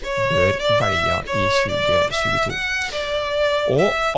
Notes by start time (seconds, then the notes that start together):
0.03 C#5
0.59 D5
0.80 E5
1.26 C#5
1.68 D5
2.10 E5
2.49 F#5
2.91 D5
3.78 E5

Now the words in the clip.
bør velge i 2022. Og